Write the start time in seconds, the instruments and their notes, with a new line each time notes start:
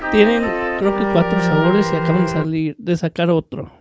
0.00 cello C4, saxophone D#4, oboe G4, trumpet D#5
0.41 saxophone F4, oboe A4
0.81 cello G3, saxophone G4, oboe A#4, trumpet D5
1.21 cello F3
1.63 cello E3, trumpet C5